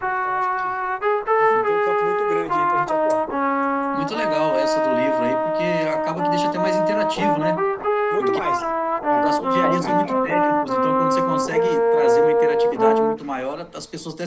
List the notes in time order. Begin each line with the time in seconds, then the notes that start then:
0.01 F#4
1.01 G#4
1.26 A4
1.63 G#4
2.49 F4
2.87 D#4
3.30 C#4
4.13 D#4
6.17 D4
6.54 D#4
7.19 D4
7.39 D#4
7.57 G4
7.83 G#4
8.21 G4
8.44 F4
8.61 E4
9.02 D4
9.42 C4
9.86 D4
10.07 C4
10.29 D4
10.67 C4
11.52 A#3
12.76 A3